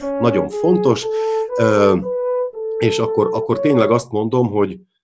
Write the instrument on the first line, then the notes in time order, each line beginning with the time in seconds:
horn
0.00 C#4
0.49 G#4
1.01 A4
1.48 B4
1.73 A4
2.02 B4
2.53 A4
3.50 C#5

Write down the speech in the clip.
nagyon fontos, és akkor, akkor tényleg azt mondom, hogy